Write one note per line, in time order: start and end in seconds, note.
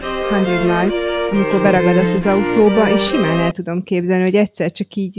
0.00 0.21 C4
0.00 0.45 G4
0.00 0.89 C5
0.00 0.44 D#5
0.21 0.43 A#3
0.43 0.87 A3
0.43 1.34 F4
0.43 0.66 F5
0.66 0.88 D#5
0.88 1.32 A#3
0.88 1.76 A#4
0.88 1.33 D5
1.32 1.76 D#3
1.32 1.77 G4
1.32 2.21 C5
1.76 2.21 F3
1.76 1.98 F4
1.76 2.20 A4
1.98 2.20 D#4
2.21 2.63 A#2
2.21 2.64 D4
2.21 2.64 F4
2.21 2.66 A#4
2.63 3.07 G3
2.63 3.51 G4
2.63 3.08 A#4
2.63 3.10 D5
3.08 3.51 C4
3.08 3.51 C5
3.08 3.51 D#5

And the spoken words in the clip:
100 Miles, amikor beragadott az autóba, és simán el tudom képzelni, hogy egyszer csak így